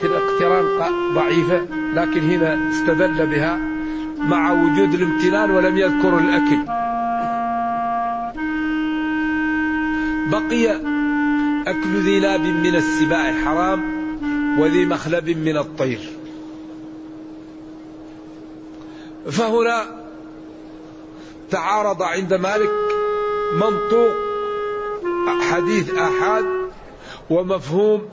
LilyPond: \new Staff \with { instrumentName = "clarinet" } { \time 4/4 \tempo 4 = 72 g'4 f'4 dis'2~ | dis'4 d'4 dis'4 d'4 | ais2 dis'2~ | dis'4 d'4 dis'2~ |
dis'4 d'4 dis'2~ | dis'1~ | dis'2. gis'4~ | gis'2 f'4 fis'4 | }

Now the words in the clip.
الاقتران ضعيفة لكن هنا استدل بها مع وجود الامتنان ولم يذكر الأكل. بقي أكل ذي ناب من السباع حرام وذي مخلب من الطير. فهنا تعارض عند مالك منطوق حديث آحاد ومفهوم